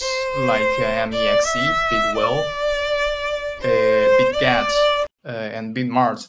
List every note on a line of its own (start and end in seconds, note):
0.00 1.09 C5
1.12 1.44 D5
1.44 2.15 E5
2.15 3.59 D5
3.61 4.32 C5
4.32 5.04 D5